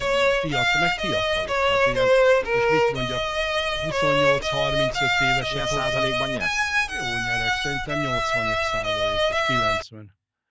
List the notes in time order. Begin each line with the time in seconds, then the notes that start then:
0.00 C#5
0.51 F5
0.98 D#5
1.47 C#5
1.94 C5
2.44 A#4
2.95 D#5
3.91 C#5
4.42 D#5
4.94 F5
5.41 D#5
6.40 G#5
6.88 F#5
7.89 E5
8.83 D#5
9.32 E5